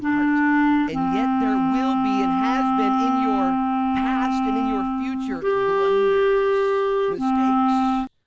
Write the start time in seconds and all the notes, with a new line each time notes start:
0.00 D4
0.92 C4
5.41 G4
7.17 C4